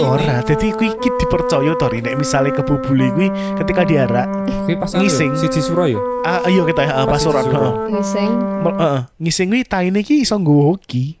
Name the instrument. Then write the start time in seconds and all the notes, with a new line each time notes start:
bassoon
0.00 A3
0.97 B3
2.01 C4
2.97 G3
4.91 C4
5.92 B3
6.92 A3
7.90 G3